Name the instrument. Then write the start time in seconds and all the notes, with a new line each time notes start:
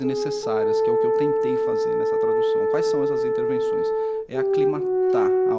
horn
0.00 G#4
0.41 A4
4.32 G4
4.73 F#4